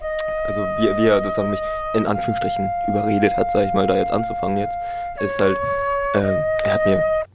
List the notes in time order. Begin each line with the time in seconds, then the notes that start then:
0.00 D#5
2.06 F5
5.17 C#5
6.21 D#5